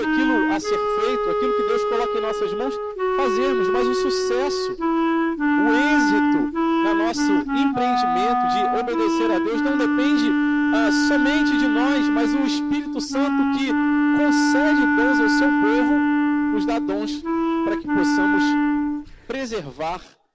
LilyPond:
\new Staff \with { instrumentName = "clarinet" } { \time 4/4 \tempo 4 = 101 dis'4 gis'2.~ | gis'4 fis'2. | e'4 d'2 e'4 | d'8 cis'8 b2 e'4 |
d'1~ | d'2 cis'4 d'4~ | d'1~ | d'4 e'4 d'2 | }